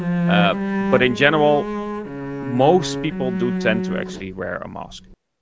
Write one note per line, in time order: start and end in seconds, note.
0.00 0.50 F3
0.50 1.02 G3
1.04 2.05 G#3
2.05 3.08 C#3
3.10 4.13 F#3